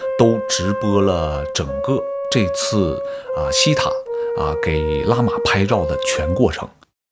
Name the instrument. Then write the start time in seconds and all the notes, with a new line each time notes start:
horn
0.00 C5
1.65 C#5
3.24 C5
4.05 A#4
5.67 C5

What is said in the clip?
都直播了整个。这次啊，西塔啊给拉玛拍照的全过程。